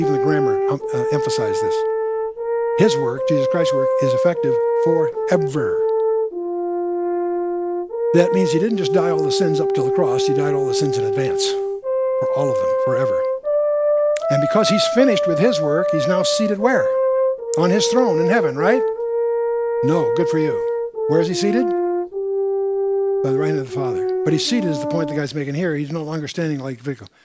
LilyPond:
\new Staff \with { instrumentName = "horn" } { \time 4/4 \tempo 4 = 76 g'4 a'2 ais'4 | c''4. ais'4 a'16 g'16 a'4 | f'2 ais'4 g'4~ | g'2. c''4~ |
c''4 d''4 e''4 d''4~ | d''4 c''4 ais'4. a'8 | ais'2~ ais'8 a'8 f'4 | g'2 fis'4 d'4 | }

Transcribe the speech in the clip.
Even the grammar um, uh, emphasizes this. His work, Jesus Christ's work, is effective forever. That means he didn't just die all the sins up to the cross, he died all the sins in advance, for all of them, forever. And because he's finished with his work, he's now seated where? On his throne in heaven, right? No, good for you. Where is he seated? By the right hand of the Father. But he's seated is the point the guy's making here. He's no longer standing like Levitical.